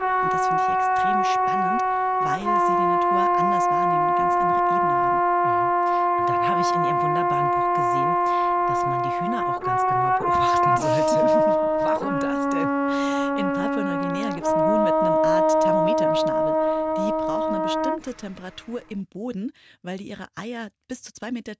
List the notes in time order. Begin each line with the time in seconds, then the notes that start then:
0.00 F#4
2.41 F4
9.61 F#4
10.22 F4
10.81 D#4
12.02 C#4
14.41 D#4